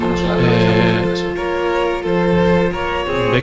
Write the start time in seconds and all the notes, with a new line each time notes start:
0.00 F3 F4 A4 C5
1.35 A#3 A#4 C#5
2.02 F3 A4 C5
2.71 A#3 A#4 C#5
3.06 C4 G#4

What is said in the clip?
manos a la cabeza por si Eh, acaso. Ves